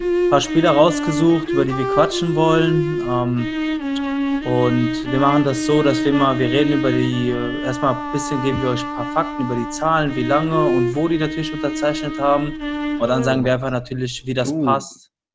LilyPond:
\new Staff \with { instrumentName = "viola" } { \time 4/4 \tempo 4 = 143 f'4 dis'4 d'4 dis'8 f'8 | g'4 f'2. | dis'4 cis'4. dis'4. | d'4 dis'4. d'8 dis'4~ |
dis'4 d'2.~ | d'1 | dis'4 f'4 dis'2~ | dis'2 d'4 ais4 | }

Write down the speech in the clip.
paar Spieler rausgesucht, über die wir quatschen wollen. Ähm, und wir machen das so, dass wir mal, wir reden über die, äh, erstmal ein bisschen geben wir euch ein paar Fakten über die Zahlen, wie lange und wo die natürlich unterzeichnet haben. Und dann sagen wir einfach natürlich, wie das Du, passt.